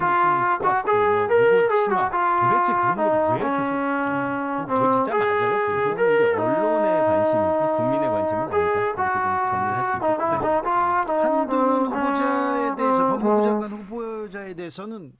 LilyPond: \new Staff \with { instrumentName = "trombone" } { \time 4/4 \tempo 4 = 141 f'4. fis'8 gis'4 ais'4 | gis'8 fis'8 f'2 dis'4 | cis'2. c'4 | gis'2 ais'4 dis'4~ |
dis'1 | gis'4 fis'2~ fis'8 dis'8 | e'8 dis'8 f'4 dis'4 c'4 | cis'2 c'4 gis4 | }